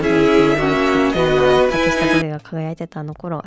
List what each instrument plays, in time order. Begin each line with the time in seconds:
0.00 cello C#4, viola E4, violin G#4 E5
0.57 cello A#3, viola C#4, violin F#4
1.11 cello B3, viola F#4, violin B4 D#5
1.69 cello E4, viola E4, violin G#5
1.95 viola D#4